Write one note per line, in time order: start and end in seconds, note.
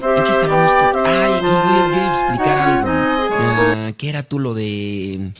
0.00 0.47 C4
0.00 1.39 G4
0.00 0.47 C5
0.00 0.49 E5
0.47 0.92 B3
0.47 0.94 D5
0.47 0.93 G5
0.92 1.39 C4
0.92 2.36 C5
0.92 1.40 E5
1.39 1.86 F3
1.39 2.33 F4
1.39 1.89 A5
1.88 2.36 F4
1.88 2.37 G#5
2.36 2.57 D#4
2.36 2.60 F#4
2.36 2.84 C#5
2.36 2.85 F#5
2.57 2.81 C#4
2.57 2.83 F4
2.81 3.28 C4
2.81 3.18 D#4
2.81 3.30 D#5
2.81 3.74 G#5
3.18 3.53 G#4
3.28 3.52 G#3
3.28 3.74 C#5
3.54 3.74 A#3
3.54 3.74 D#4